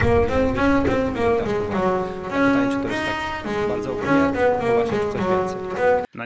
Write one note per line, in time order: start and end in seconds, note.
0.01 0.29 A#3
0.29 0.56 C4
0.56 0.85 C#4
0.87 1.15 C4
1.15 1.43 A#3
1.44 1.72 G#3
1.72 2.30 F#3
2.30 2.87 C#4
2.89 3.44 D#4
3.44 4.02 G#3
4.04 4.33 C#4
4.34 4.60 B3
4.60 4.89 A#3
4.90 5.18 G#3
5.18 5.76 F#3
5.77 6.05 B3